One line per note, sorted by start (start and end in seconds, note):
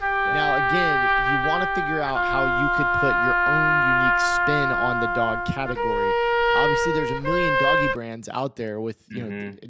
0.00 2.13 G4
2.13 5.75 F4
5.75 7.20 A#4
7.24 7.96 C5